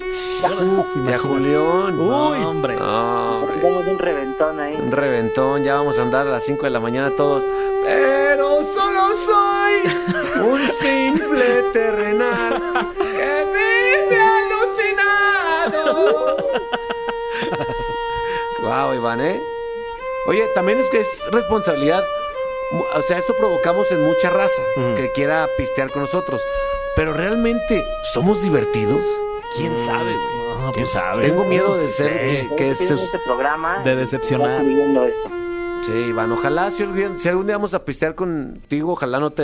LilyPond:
\new Staff \with { instrumentName = "violin" } { \time 4/4 \tempo 4 = 51 fis'2 g'2 | a'2 g'4. f'8~ | f'4 ais'8 gis'16 g'16 gis'8 f'8 g'4~ | g'2 ais'2~ |
ais'4 c''4 d''4 c''4~ | c''2 cis''4 dis''4 | gis'4 ais'4 c''4. ais'8~ | ais'4 a'4 f'2 | }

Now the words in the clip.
Uf, y a imagínate. Julián. No, Uy. hombre. No, hombre. Damos un reventón ahí. Un reventón, ya vamos a andar a las 5 de la mañana todos. Pero solo soy un simple terrenal que vive alucinado. wow, Iván, ¿eh? Oye, también es que es responsabilidad, o sea, eso provocamos en mucha raza que quiera pistear con nosotros. Pero realmente, ¿somos divertidos? ¿Quién sabe, güey? No, ¿Quién pues, sabe? Tengo miedo de ser que, que Que se- este programa De decepcionar. esto. Sí, Iván, ojalá si algún, si algún día vamos a pistear contigo, ojalá no te